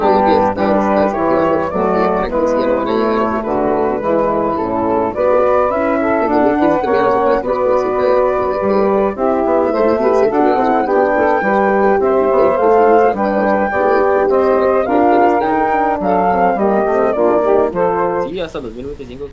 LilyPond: <<
  \new Staff \with { instrumentName = "flute" } { \time 4/4 \tempo 4 = 105 g'4 b'4 cis''4 d''4 | b'4 cis''4 b'2 | a'4 d''4 e''4 fis''4~ | fis''4 d''2. |
e''2 fis''4 g''4~ | g''4 e''4 f''4 g''4~ | g''4 dis''4 f''4 g''4 | f''4 dis''4 d''4 c''4 | }
  \new Staff \with { instrumentName = "saxophone" } { \time 4/4 d'4 g'2 fis'4 | e'2 fis'4 e'4~ | e'4 b'4. a'4 b'8 | cis''4 b'2. |
g'4 c''8 b'8 a'4 g'8 a'8 | b'4 c''2 b'4 | d''4 c''4 ais'2 | a'4 g'4 f'8 g'8 a'4 | }
  \new Staff \with { instrumentName = "horn" } { \time 4/4 b4 d'4 e'4 a4 | b4 a2 gis4 | cis'4 fis'4 e'4 d'4 | cis'4 fis'2 g'4 |
e'4 a'8 g'8 fis'8 e'8 d'4 | g'2 a'4 d'4 | g'2 f'4 dis'8 d'8~ | d'8 c'8 ais8 c'8 d'8 dis'8 f'4 | }
  \new Staff \with { instrumentName = "bassoon" } { \time 4/4 g,4 g4 e4 fis4 | gis4 a4 d4 e4 | a,4 b4 cis'4 d'4 | ais4 b2 g4 |
c'8 b8 a4 d'8 c'8 b4 | g4 c'8 b8 a4 g4 | b4 c'4 d'4 dis'4 | fis4 g8 a8 ais4 f4 | }
>>